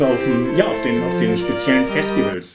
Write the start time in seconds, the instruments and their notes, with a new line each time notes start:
0.00 cello C4, viola E4, violin G4 C5
0.47 cello A3, violin A4
0.92 cello F3, viola F4
1.38 cello A#3, violin A#4 D5
1.88 cello G3, viola G4, violin D#5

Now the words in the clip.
auf, dem, ja, auf, den, auf den speziellen Festivals.